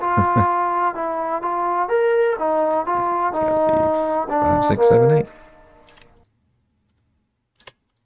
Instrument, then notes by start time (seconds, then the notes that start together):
trombone
0.00 F4
0.95 E4
1.42 F4
1.88 A#4
2.38 D#4
2.85 F4
3.32 D#4
4.29 D4
4.76 A#3